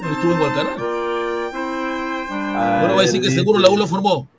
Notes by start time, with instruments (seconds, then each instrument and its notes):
0.00 bassoon C4, clarinet D#4, trumpet C5, violin A5
0.76 bassoon A#3, clarinet F4, trumpet D5, violin G5
1.51 bassoon C4, clarinet E4, trumpet C5
2.27 bassoon G3, clarinet D4
2.61 trumpet B4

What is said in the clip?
Él estuvo en Hualcará. Ahora va a decir que seguro la U lo formó.